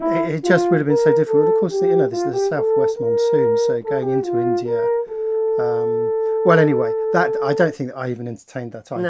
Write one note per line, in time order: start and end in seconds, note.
0.00 0.38 E4
0.43 0.85 F4
0.88 1.27 A#4
1.27 1.69 A4
1.69 2.11 G4
2.11 2.32 F4
2.32 2.53 G4
2.55 2.96 A4
2.96 3.80 A#4
3.84 4.01 A4
4.01 4.23 G4
4.23 4.65 F4
4.65 5.07 A#4
5.07 7.80 A4